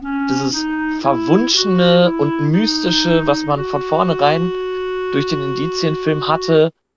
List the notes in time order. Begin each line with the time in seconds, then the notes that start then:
0.00 C#4
0.51 D#4
1.01 E4
1.53 F#4
2.02 E4
2.51 D#4
3.55 F#4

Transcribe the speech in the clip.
dieses verwunschene und mystische, was man von vornherein durch den Indizienfilm hatte